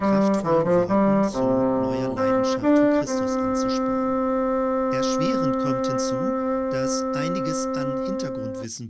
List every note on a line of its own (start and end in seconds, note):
0.00 0.43 G3
0.43 0.64 E3
0.64 0.85 F3
0.88 1.31 G3
1.31 2.15 C3
2.15 2.59 C4
2.62 3.05 D4
3.05 8.65 C4